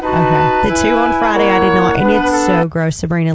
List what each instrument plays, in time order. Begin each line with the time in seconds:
0.00 bassoon D#4, clarinet F#4, oboe B4, flute A5
0.66 clarinet E4, bassoon E4, flute G#5
1.32 bassoon A#3, oboe C#5, flute F#5
1.99 bassoon B3, clarinet D4, oboe B4
2.31 oboe A4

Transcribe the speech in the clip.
Okay. The two on Friday I did not, and it's so gross, Sabrena.